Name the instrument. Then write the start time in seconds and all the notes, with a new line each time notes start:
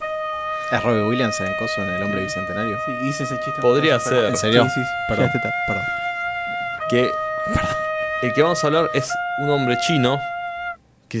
trumpet
0.00 D#5
4.52 F5
6.79 D#5
9.09 F5